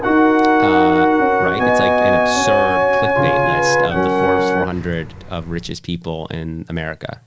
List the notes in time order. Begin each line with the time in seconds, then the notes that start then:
0.00 D#4 F#4 A#4 F#5
1.19 C#4
1.58 B3 D#5 G#5
2.34 C#4 C#5
3.14 C#3 F4
3.53 B4
3.90 F#3 C#4 A#4 F#5